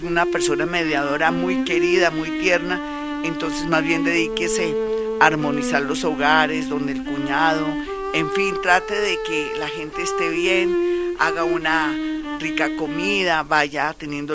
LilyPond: \new Staff \with { instrumentName = "viola" } { \time 4/4 \tempo 4 = 145 f'2 dis'8 d'8 c'4 | f'4 dis'4 d'2~ | d'4 cis'4 a2~ | a4 b4 c'2~ |
c'4 d'2 g'4~ | g'4 a'2. | g'4 f'2 g'8 f'8 | dis'4. d'8 dis'4 d'4 | }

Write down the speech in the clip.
una persona mediadora muy querida, muy tierna. Entonces, más bien dedíquese armonizar los hogares, donde el cuñado, en fin, trate de que la gente esté bien, haga una rica comida, vaya teniendo